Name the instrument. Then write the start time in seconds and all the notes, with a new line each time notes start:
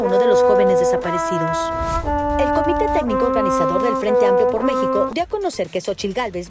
trombone
0.00 B3
1.02 E4
2.04 D4
3.06 C4
4.04 B3
4.60 C4